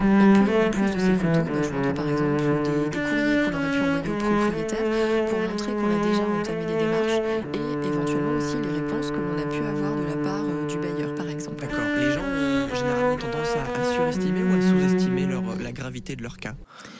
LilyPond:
\new Staff \with { instrumentName = "cello" } { \time 4/4 \tempo 4 = 123 g4 a8 g8 fis8 e8 d8 cis8 | d2 d'4~ d'16 cis'8.~ | cis'16 gis4 a2 gis8.~ | gis4~ gis16 a2 d8.~ |
d1~ | d1 | d'4 cis'4 b4 ais4 | b4 fis2. | }